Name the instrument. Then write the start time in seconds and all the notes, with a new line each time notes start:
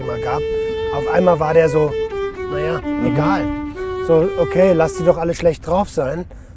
violin
0.00 A4
1.41 B4
1.88 A4
2.11 G4
2.35 F#4
2.82 D4
3.74 F#4
4.23 G4
4.93 F#4